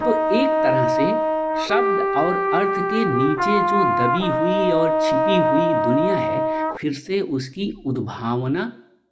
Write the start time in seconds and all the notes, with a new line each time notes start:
0.00 D#4
1.69 G4
3.38 F4
4.21 D#4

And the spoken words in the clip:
तो एक तरह से शब्द और अर्थ के नीचे जो दबी हुई और छिपी हुई दुनिया है फिर से उसकी उद्भावना